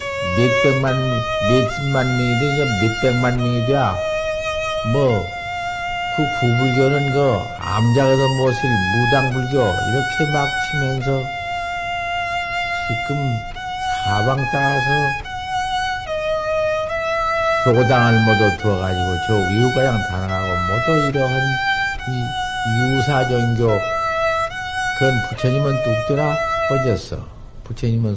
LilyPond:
\new Staff \with { instrumentName = "violin" } { \time 4/4 \tempo 4 = 71 cis''4 dis''4 f''2 | dis''2 f''2~ | f''4 ais''4 gis''4 fis''4~ | fis''4 f''2. |
fis''4 gis''4 fis''4 dis''4 | e''4 g''4 fis''2 | e''4 g''4 fis''2 | e''4 fis''4 dis''4 e''4 | }